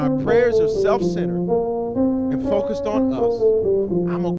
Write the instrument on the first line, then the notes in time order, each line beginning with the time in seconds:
tuba
0.00 C4
0.27 A#3
0.50 A3
0.74 G3
0.99 F3
1.47 A#3
1.94 C4
2.44 C#4
2.92 C4
3.18 A#3
3.38 A3
3.63 G3
3.90 F3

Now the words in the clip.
our prayers are self centered and focused on us, I'm going to